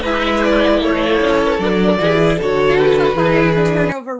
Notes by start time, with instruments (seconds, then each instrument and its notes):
0.00 cello G#3, viola E4, violin B4 E5
0.43 violin D5
0.81 cello A3, violin A4 C#5
1.21 cello C#4
1.58 cello F#3, viola D4, violin D5
2.00 cello E3, viola E4, violin G#4
2.37 cello D3, viola F#4, violin A4 C#5
2.77 violin B4
3.14 cello E3, viola E4, violin G#4
3.55 viola D4